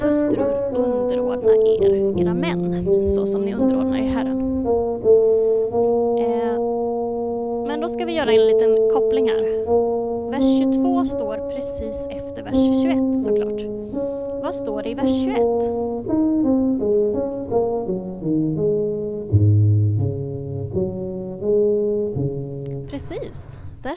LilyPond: \new Staff \with { instrumentName = "tuba" } { \time 4/4 \tempo 4 = 84 d'8 cis'8 b4 a8 g8 f4 | g4 c'4. ais8 a4 | ais2.~ ais8 a8~ | a4. ais4 c'4 cis'8~ |
cis'4. c'4 gis4 cis'8~ | cis'4 c'8 ais4 dis'8 c'8 gis8 | cis'8 ais8 fis8 dis8 gis4 gis,4 | cis4 fis4 gis4 cis4 | }